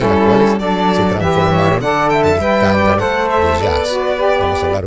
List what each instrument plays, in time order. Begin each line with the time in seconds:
0.00 cello G3, saxophone C#4, flute E4, violin A4
0.59 cello F#3, saxophone D4, flute A4, violin D5
1.18 cello E3, saxophone G4, flute B4, violin E5
1.50 flute C#5
1.80 cello D3, saxophone A4, flute D5, violin F#5
2.09 flute E5, violin G5
2.23 violin A5
2.37 cello G3, saxophone B4, violin G5
2.72 flute D5
2.97 cello A3, saxophone A4, flute C5, violin F#5
3.30 violin E5
3.60 cello B3, flute B4, violin D5
3.89 saxophone F#4
4.17 saxophone G4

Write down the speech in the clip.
de las cuales se transformaron en estándar de jazz. Vamos a hablar